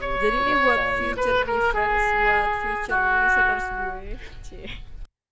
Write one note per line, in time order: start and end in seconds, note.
0.00 1.15 C#5
1.16 1.45 B4
1.46 1.73 A#4
1.73 2.88 G#4
2.88 4.04 F#4